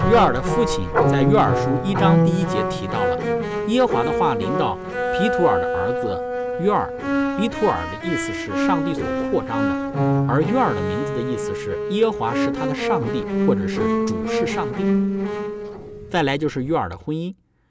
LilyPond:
\new Staff \with { instrumentName = "double bass" } { \time 4/4 \tempo 4 = 122 fis4 dis4 cis4 b,4 | e4 fis4 b8 ais8 gis4 | ais4 fis4 b2~ | b2~ b16 cis'4 dis'8.~ |
dis'16 e'4 cis'4 c'4 cis'8.~ | cis'16 cis4 gis2~ gis8.~ | gis4 cis'8 c'8 ais8 gis8 g4 | a4 ais8 gis8 g4 gis4 | }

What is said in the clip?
约尔的父亲在约尔书一章第一节提到了。耶华的话临到皮图尔的儿子约尔，比图尔的意思是上帝所扩张的，而约尔的名字的意思是耶华是他的上帝，或者是主是上帝。再来就是约尔的婚姻，